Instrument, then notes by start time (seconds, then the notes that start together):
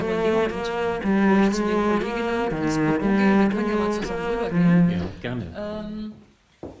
cello
0.00 A3
0.49 A#3
1.03 G3
1.51 G#3
2.01 A#3
2.51 D#3
3.00 G3
3.52 G#3
4.04 A#3
4.50 F3